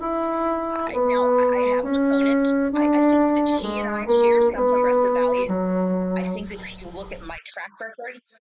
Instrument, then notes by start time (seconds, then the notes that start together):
bassoon
0.00 E4
0.93 B3
1.82 C#4
2.72 D4
3.62 G#3
4.06 A#3
4.55 B3
5.47 F#3